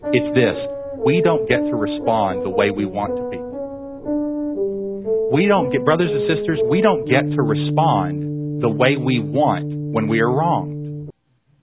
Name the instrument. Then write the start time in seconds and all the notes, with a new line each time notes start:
tuba
0.02 D4
0.51 C#4
0.99 A3
1.51 D4
2.03 C#4
2.30 B3
2.51 A#3
2.75 F#3
3.06 B3
3.52 C#4
4.05 D4
4.55 G3
5.04 A3
5.55 B3
6.02 G#3
6.55 A3
7.03 D3